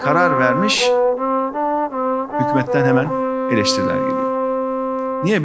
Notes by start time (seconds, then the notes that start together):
0.00 C4
0.78 B3
1.16 C4
1.52 D4
1.90 C4
2.31 D4
2.65 B3
3.07 C4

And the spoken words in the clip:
karar vermiş, hükümetten hemen eleştiriler geliyor. Niye